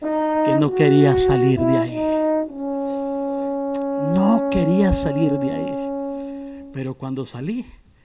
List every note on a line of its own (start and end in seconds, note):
0.02 0.64 D#4
0.64 1.55 F#4
1.55 1.86 E4
1.87 2.48 D#4
2.48 6.80 C#4